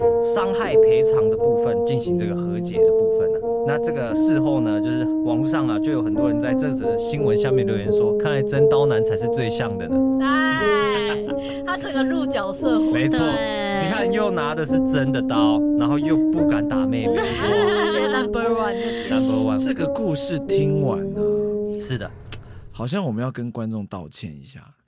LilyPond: \new Staff \with { instrumentName = "tuba" } { \time 4/4 \tempo 4 = 88 ais4 a4 ais4 f4 | a4 ais4 dis'2~ | dis'4 d'8 c'8 ais8 gis8 g8 gis8~ | gis8 a4 ais4 c'4 gis8~ |
gis8 cis'4 c'8 cis'8 dis'4 cis'8~ | cis'8 ais4 c'4 d'4 dis'8 | d'8 c'8 ais8 gis4. ais4 | c'4 cis'4 g4 gis4 | }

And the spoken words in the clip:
伤害赔偿的部分进行这个和解的部分呢、那这个事后呢，就是网络上啊就有很多人在这则新闻下面留言说，看来真刀男才是最像的呢。哎，他整个入角色火，没错，你看又拿的是真的刀，然后又不敢打妹妹， 哇直接 number one 那天。Number One 这个故事听完呢、是的，好像我们要跟观众道歉一下。